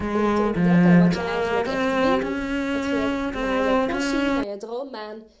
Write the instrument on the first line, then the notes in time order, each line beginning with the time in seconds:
cello
0.00 G#3
0.55 F3
1.14 A#3
1.65 C4
2.22 C#4
3.33 C4
3.91 C#4